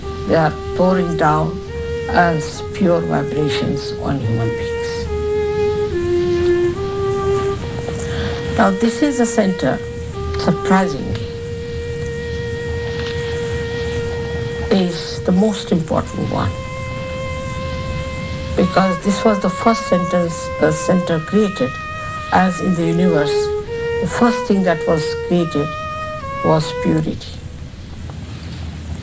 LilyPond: \new Staff \with { instrumentName = "viola" } { \time 4/4 \tempo 4 = 71 g'2 ais'4 gis'4~ | gis'4 ais'4 gis'4 f'4 | g'4 ais'2. | g'4 ais'2.~ |
ais'2. c''4~ | c''2 cis''8 c''8 cis''4 | c''4 dis''2 gis'4 | ais'8 b'8 ais'4 dis''4 cis''8 b'8 | }